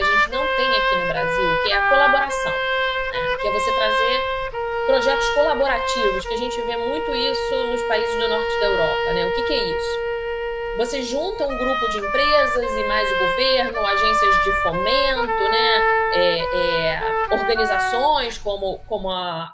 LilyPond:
\new Staff \with { instrumentName = "oboe" } { \time 4/4 \tempo 4 = 106 d''8 c''4. b'4 g'4 | c''4. b'8 c''2 | ais'2 c''4 ais'4~ | ais'1~ |
ais'1~ | ais'16 dis''4 d''4 c''4.~ c''16~ | c''16 d''4.~ d''16 c''8. ais'16 a'4~ | a'4 b'4 a'8 g'8 fis'4 | }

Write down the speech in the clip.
a gente não tem aqui no Brasil, que é a colaboração, né? Que é você trazer projetos colaborativos, que a gente vê muito isso nos países do norte da Europa, né? O que, que é isso? Você junta um grupo de empresas e mais o governo, agências de fomento, né? é, é, organizações como, como a,